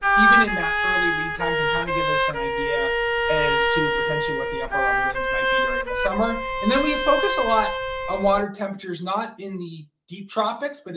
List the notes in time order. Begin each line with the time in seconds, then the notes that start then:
0.01 G4
0.45 G#4
1.39 A#4
1.86 C5
2.33 A#4
4.70 G4
5.14 C5
5.86 B4
6.11 C5